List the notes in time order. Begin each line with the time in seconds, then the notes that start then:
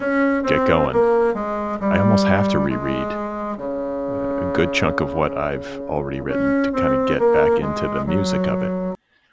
0.00 C#4
0.43 C4
0.92 A#3
1.34 G#3
1.80 G3
2.69 G#3
3.57 C#3
6.27 C#4
6.72 C4
7.18 A#3
7.60 G#3
8.06 F#3